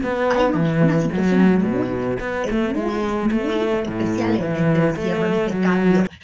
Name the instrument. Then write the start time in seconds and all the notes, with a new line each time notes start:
cello
0.03 B3
0.54 E3
1.12 F#3
1.63 B2
2.19 B3
2.50 A3
2.74 G#3
3.31 A3
3.86 A2
4.40 E3
4.96 A3
5.50 F#3